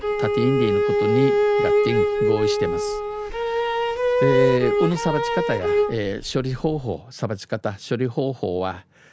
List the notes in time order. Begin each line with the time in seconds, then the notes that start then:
0.00 G#4
3.31 A#4
3.96 B4
4.59 G#4
4.95 A#4
5.61 G#4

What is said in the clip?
タティインディのことに合点合意してます。えー、うぬさばち方や、えー、処理方法さばち方処理方法は